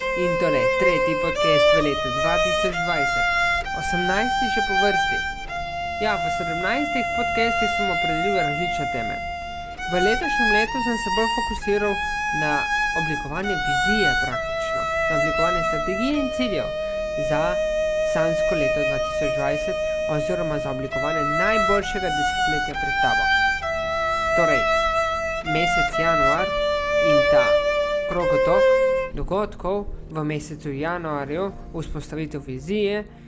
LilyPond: \new Staff \with { instrumentName = "violin" } { \time 4/4 \tempo 4 = 66 c''4. d''8 dis''4 f''4 | g''2 f''2~ | f''2~ f''8. fis''8 gis''8 ais''16~ | ais''8. gis''2 fis''4 e''16~ |
e''4.~ e''16 dis''2~ dis''16~ | dis''2. e''4 | fis''4 g''4 e''2 | f''8 e''8 d''2 c''4 | }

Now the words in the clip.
in tole tretji podcast v letu 2020. 18. že po vrsti. Ja, v 17. podcestih sem opredelil različne teme. V letošnjem letu sem se bolj fokusiral na oblikovanje vizije, praktično, na oblikovanje strategije in ciljev za sansko leto 2020, oziroma za oblikovanje najboljšega desetletja pred tabo. Torej, mesec januar in ta krogotok dogodkov v mesecu januarju, vzpostavitev vizije